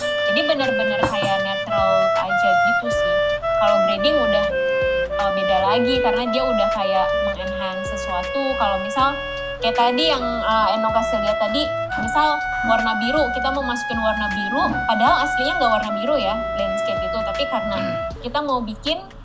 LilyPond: \new Staff \with { instrumentName = "clarinet" } { \time 4/4 \tempo 4 = 106 d''4 c''4 d''4 e''4 | f''4 d''4 e''4 d''4 | c''4 d''4 b'4 e''4 | d''4 cis''2.~ |
cis''4 b'4 e''2~ | e''4 fis''2. | gis''2 fis''2 | e''1 | }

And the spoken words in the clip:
Jadi benar-benar kayak natural aja gitu sih. Kalau grading udah uh, beda lagi karena dia udah kayak mengenhance sesuatu. Kalau misal kayak tadi yang uh, Eno kasih lihat tadi, misal warna biru, kita mau masukin warna biru, padahal aslinya nggak warna biru ya landscape itu, tapi karena kita mau bikin